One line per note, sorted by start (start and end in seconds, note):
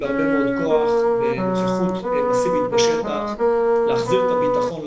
0.02 0.68 C#4
0.68 1.36 A#3
1.36 2.01 F#3
2.01 2.69 B3
2.71 3.02 A#3
3.02 3.36 G#3
3.37 4.05 A#3
4.05 4.71 B3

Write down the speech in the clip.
בהרבה מאוד כוח, בנוכחות אה, מסיבית בשטח, להחזיר את הביטחון